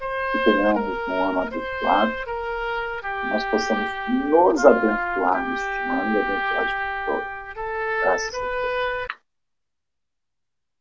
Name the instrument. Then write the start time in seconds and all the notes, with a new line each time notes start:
oboe
0.00 C5
0.75 A#4
1.51 C5
2.26 A#4
3.02 G4
4.56 F4
5.33 G4
7.55 A4
8.33 B4